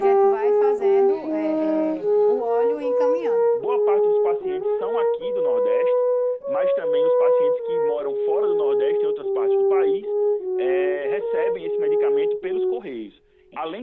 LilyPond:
\new Staff \with { instrumentName = "horn" } { \time 4/4 \tempo 4 = 150 g'4 gis'4 g'4 dis'4~ | dis'4 gis'4 ais'4 b'4 | ais'4 gis'2 fis'8 gis'8 | ais'4 b'2. |
cis''4 b'2 ais'4 | gis'2. g'4~ | g'4 gis'4 fis'4. gis'8 | ais'4 gis'2 fis'4 | }